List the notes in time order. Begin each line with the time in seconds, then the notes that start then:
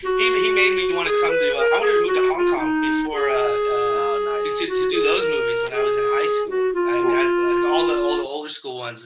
0.02 F#4
1.05 G#4
1.29 B4
1.57 A#4
1.80 G#4
2.06 F#4
2.35 F4
2.56 D#4
3.12 G#4
4.67 F#4
4.92 G#4
5.17 A#4
5.72 G#4
6.48 F#4
6.73 F4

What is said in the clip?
he. He made me want to come to. Uh, I wanted to move to Hong Kong before. Uh, uh, Oh, nice. to, to, to do those movies when I was in high school. I, Cool. I like all the all the older school ones.